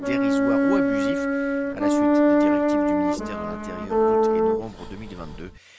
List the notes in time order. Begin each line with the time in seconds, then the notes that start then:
0.00 C#4
1.79 D4
3.17 G#3
3.88 A3